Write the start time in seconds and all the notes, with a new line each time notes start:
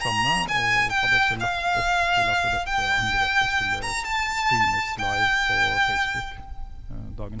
0.00 A#5
0.48 G#5
0.89 G5
1.40 F5
2.65 G5
3.82 A#5
4.04 A5
4.98 G5